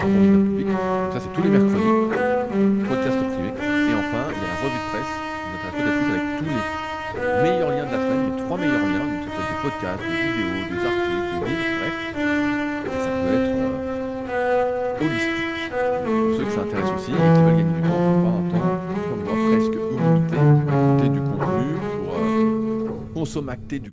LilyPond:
\new Staff \with { instrumentName = "double bass" } { \time 4/4 \tempo 4 = 84 g4 fis4 g8 a8 b8 g8 | c'4 d'4 dis'2 | d'4 dis'4 b4 c'4 | d'4 dis'4 e'4 f'4 |
e'4 d'4 c'2 | b4 e'4 b8 a8 gis8 fis8 | e4 f4 fis8 gis8 a4 | e8 d8 cis4 fis8 gis8 a4 | }